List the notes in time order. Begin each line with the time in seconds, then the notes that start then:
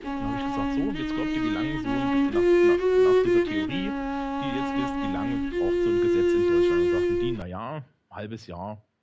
0.04 C#4
0.94 D#4
1.84 C#4
2.33 F4
2.79 F#4
3.24 F4
3.46 D#4
3.68 C#4
5.51 F4